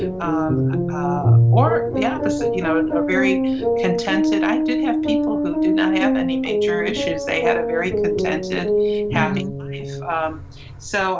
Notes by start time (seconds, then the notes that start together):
0.00 F#3
0.23 D#3
0.48 C3
0.72 F3
1.23 A#2
1.66 A#3
1.92 C4
2.18 D4
2.39 A#3
2.62 D#4
2.90 D4
3.10 C4
3.61 A#3
4.08 D#4
5.04 D4
5.51 D#4
5.99 C4
6.46 G#3
6.95 C#4
7.41 A#3
7.90 G#3
8.16 F#3
8.62 G#3
9.11 C#3